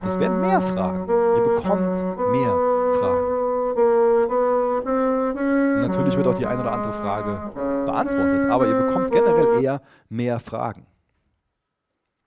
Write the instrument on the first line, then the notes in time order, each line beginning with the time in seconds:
bassoon
0.01 F#3
1.06 A#3
1.63 F#3
2.16 B3
3.75 A#3
4.28 B3
4.85 C4
5.34 C#4
5.87 F#3
6.42 G#3
7.54 C#3
8.03 C#4
8.57 C4
9.10 A#3